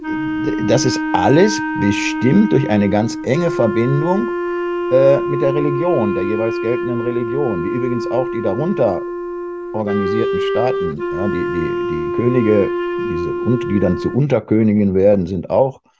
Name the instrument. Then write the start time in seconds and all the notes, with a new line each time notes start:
clarinet
0.00 D#4
3.31 F4
9.85 G4
10.96 F4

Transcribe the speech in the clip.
das ist alles bestimmt durch eine ganz enge Verbindung äh, mit der Religion, der jeweils geltenden Religion, wie übrigens auch die darunter organisierten Staaten, ja, die, die, die Könige, diese, die dann zu Unterkönigen werden, sind auch